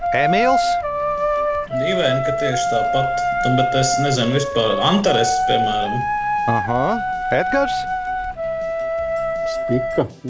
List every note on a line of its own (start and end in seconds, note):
0.00 0.82 F5
0.82 1.65 D5
1.69 2.50 E5
2.50 4.17 F5
4.17 5.01 C#5
5.02 5.84 F#5
5.84 6.66 G#5
6.66 8.33 F#5
8.35 10.01 E5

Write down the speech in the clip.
Emīls. Dīvaini, ka tieši tāpat, Tu- bet es nezinu vispār. Antares, piemēram, Aha, Edgars. Spika.